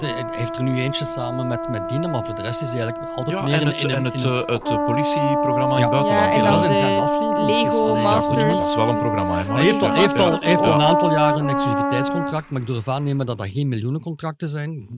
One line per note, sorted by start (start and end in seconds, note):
0.00 4.60 E4
4.63 9.45 D4
9.45 10.42 C#4
10.42 11.38 D4
11.39 12.36 C#4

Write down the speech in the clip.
Hè? Hij heeft er nu eentje samen met, met Dina, maar voor de rest is hij eigenlijk altijd Ja, meer en in, het, in, en het, in een- eh, het eh, politieprogramma in het buitenland. Ja, en dan dat zijn de zes afleveringen. Lego Allee, Ja, goed, dat is wel een programma, hè? Hij heeft al, Ja, heeft al, heeft al een aantal jaren een exclusiviteitscontract, maar ik durf aannemen dat dat geen miljoenencontracten zijn.